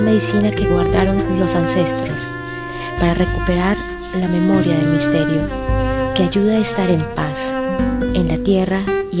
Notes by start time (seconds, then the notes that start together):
0.00 F4
0.42 G4
1.24 C4
2.09 F4
4.24 D#4
4.65 D4
5.48 C4
6.32 A#3
7.18 C4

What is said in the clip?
medicina que guardaron los ancestros para recuperar la memoria del misterio, que ayuda a estar en paz, en la tierra y